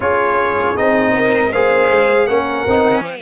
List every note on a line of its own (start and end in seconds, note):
0.00 0.75 C#4
0.00 0.75 F4
0.00 1.15 G#4
0.00 0.76 C#5
0.76 1.52 C4
0.76 1.53 D#4
0.76 1.52 D#5
1.16 1.52 A#4
1.52 1.90 A#3
1.52 2.29 G#4
1.52 2.28 C5
1.52 2.27 F5
1.90 2.28 G#3
2.27 2.66 A#3
2.27 2.67 C#4
2.27 3.02 A#4
2.27 3.02 F#5
2.66 3.02 C4
2.66 3.02 D#4